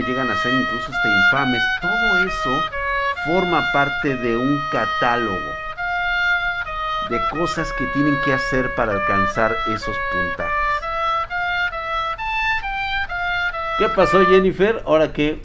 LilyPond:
\new Staff \with { instrumentName = "oboe" } { \time 4/4 \tempo 4 = 133 dis''2 f''4 fis''4 | f''4 dis''4 cis''4 f''4~ | f''4 dis''2.~ | dis''8. f''2 dis''4 e''16~ |
e''16 dis''8 cis''2. d''16~ | d''8. e''4 cis''4~ cis''16 d''4 | e''4 f''4 e''4 a''4 | g''4 f''4 e''4 d''4 | }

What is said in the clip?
llegan a ser incluso hasta infames, todo eso forma parte de un catálogo de cosas que tienen que hacer para alcanzar esos puntajes. ¿Qué pasó Jennifer? Ahora que